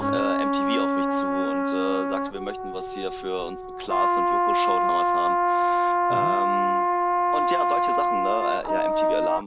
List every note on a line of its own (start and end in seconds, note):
0.00 2.32 C#4
2.32 3.88 F#4
3.88 8.62 F4
8.67 9.41 D#4